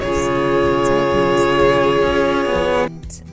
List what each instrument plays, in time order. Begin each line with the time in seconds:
0.00 cello C#3, viola F4, violin G#4 C#5
2.02 cello C#4
2.45 cello B3